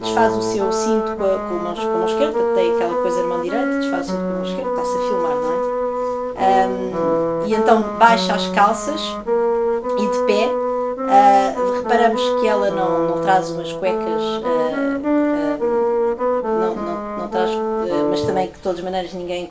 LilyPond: \new Staff \with { instrumentName = "bassoon" } { \time 4/4 \tempo 4 = 104 a,4 a4 gis4 a4 | ais4 b4 cis'4 fis4 | b2. b,4 | e4 a8 gis8 fis4 gis4 |
ais4 b2 c'4 | b8 a8 b4 e2 | a4 b8 cis'8 d'4 ais4 | b8 a8 gis4 a4 d4 | }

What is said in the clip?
desfaz o seu cinto com a, com a, mão, com a mão esquerda, tem aquela coisa na mão direita, desfaz o cinto com a mão esquerda, está-se a filmar, não é? Um, e então baixa as calças e de pé, ah, reparamos que ela não, não traz umas cuecas, ah, ah, não, não, não traz, ah, mas também que de todas as maneiras ninguém,